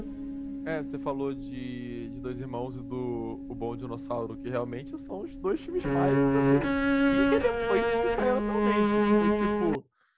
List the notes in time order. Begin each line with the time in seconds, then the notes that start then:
0.00 C#4
5.84 C#3
6.63 C#4
7.41 A#3
8.17 G#3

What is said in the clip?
É, você falou de, de Dois Irmãos e do O Bom Dinossauro, que realmente são os dois filmes mais, assim, irrelevantes que saíram atualmente. Que foi, tipo,